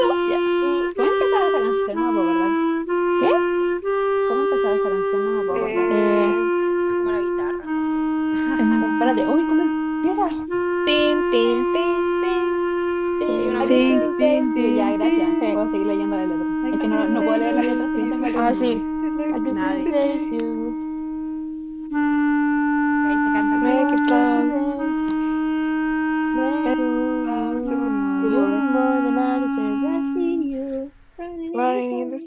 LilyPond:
\new Staff \with { instrumentName = "clarinet" } { \time 4/4 \tempo 4 = 63 f'4 g'4 e'4 f'4 | g'2 f'2 | dis'2. f'4~ | f'2. dis'4~ |
dis'1~ | dis'2. d'4~ | d'2 dis'2~ | dis'4 cis'2. | }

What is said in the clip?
Uh, ¿Cómo empezaba esta canción? No me puedo acordar. ¿Qué? ¿Cómo empezaba esta canción? No me puedo acordar. eh, Era como la guitarra, no sé. Espérate. Uy, ¿cómo empieza? Tin, tin, tin, tin. tin, ya, gracias. Puedo seguir leyendo la letra. Es que no, no puedo leer la letra si no tengo el Ah, sí. You. Ahí te canta. Make it today? Make you you're- more than I deserve. I see you. running in the Running in the sun.